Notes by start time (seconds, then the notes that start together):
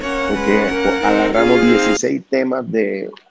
0.00 A#3 C#4 C#5 F#5
0.34 G#3 B4
0.67 A#3 A#4
1.01 C4 D#4
1.33 C#4 F4 G#4 F5
1.64 C4 D#4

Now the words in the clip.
porque agarramos 16 temas de